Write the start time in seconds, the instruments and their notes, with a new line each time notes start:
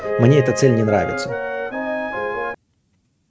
0.00 tuba G#3, trombone G#4, horn C5, trumpet D#5
0.86 tuba C#4, horn C#5, trumpet F5
1.10 tuba C4
1.27 tuba A#3, trombone A#4, trumpet F#5
1.70 tuba C4, trombone D#4, horn D#5, trumpet G#5
2.11 tuba G#3, trombone F4, horn C5
2.32 tuba A#3, horn C#5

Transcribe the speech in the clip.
мне эта цель не нравится.